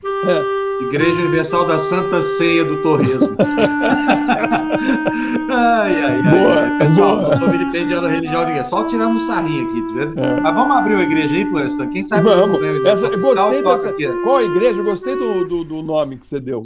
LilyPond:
\new Staff \with { instrumentName = "clarinet" } { \time 4/4 \tempo 4 = 124 g'2 f'4 g'4~ | g'2. d'4~ | d'4 dis'2. | d'2. cis'4 |
d'8 cis'8 b4 e'2~ | e'4 d'2.~ | d'4 g'2.~ | g'4 f'2 fis'4 | }